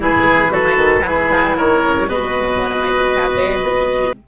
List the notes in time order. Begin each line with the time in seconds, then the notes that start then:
0.00 E3 E4 G#4 B4
0.49 F#4 A4
0.76 D#3
1.04 E3 E4 G#4
1.57 D#3 A#4 C#5
1.83 C#3
2.06 B2 F#4 B4 D#5
3.62 B3